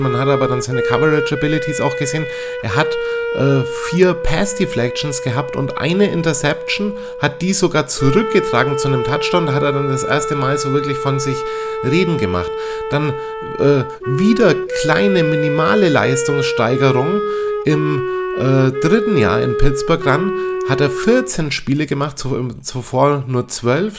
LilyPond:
\new Staff \with { instrumentName = "clarinet" } { \time 4/4 \tempo 4 = 90 gis'4 ais'4 b'2 | ais'2 b'2~ | b'1 | a'1~ |
a'1~ | a'4 fis'4 b'2 | ais'4 gis'4. fis'4. | gis'2 fis'2 | }